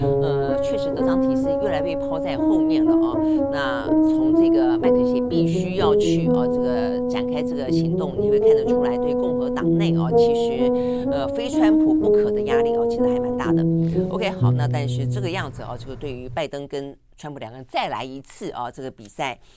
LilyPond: \new Staff \with { instrumentName = "tuba" } { \time 4/4 \tempo 4 = 125 cis4 cis'4 c'4 cis'4~ | cis'4 dis'4 e'8 dis'8 cis'4 | dis'4 e'4 b4 e8 fis8 | gis8 e8 b2. |
e8 fis8 gis8 a8 b2 | e4 ais4 b4 cis'4 | dis'4 gis4 ais4 b4 | e4 fis4 b,2 | }